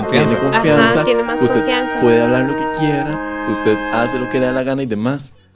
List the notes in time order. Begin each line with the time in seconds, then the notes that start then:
0.00 A3 F#4 C5 D#5
0.63 A#3 F4 A#4 D5
1.24 D#3 D#4 G5
1.87 D#4
2.46 D#3 A#5
2.77 G5
3.08 G#3 C5 G#5